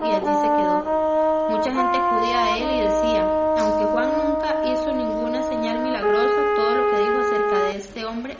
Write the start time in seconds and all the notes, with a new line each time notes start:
0.00 D#4
0.24 D4
0.84 D#4
1.75 F4
2.58 D#4
6.01 G#4